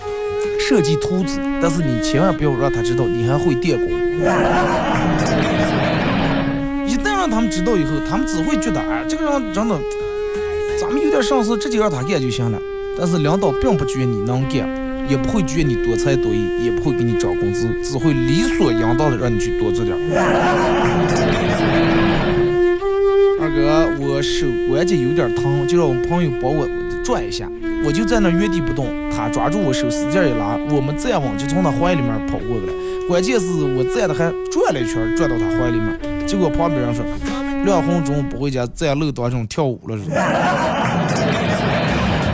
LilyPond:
\new Staff \with { instrumentName = "viola" } { \time 4/4 \tempo 4 = 50 gis'4 cis'8 dis'8 f'2 | dis'4 cis'4 dis'2 | gis'2 g'2 | c'4 f'2 e'4 |
f'2 e'8 f'8 g'8 e'8 | f'2. e'4 | d'2 cis'4 fis'4~ | fis'4 e'4 d'4 cis'4 | }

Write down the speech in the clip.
设计图纸，但是你千万不要让他知道你还会电工。一旦让他们知道以后，他们只会觉得哎，这个人真的，咱们有点上司，直接让他干就行了。但是领导并不觉得你能干。也不会觉得你多才多艺，也不会给你涨工资，只会理所应当的让你去多做点儿。二哥，我手关节有点疼，就让我朋友帮我转一下。我就在那原地不动，他抓住我手使劲一拉，我们再往就从他怀里面跑过去了。关键是我站的还转了一圈，转到他怀里面，结果旁边人说：“亮红中午不回家，在楼道上跳舞了。”